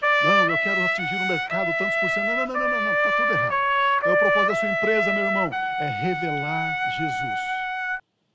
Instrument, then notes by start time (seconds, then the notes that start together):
trumpet
0.02 D5
0.49 E5
0.99 F#5
1.49 E5
2.53 D5
3.50 C#5
4.02 D5
4.49 E5
5.51 F#5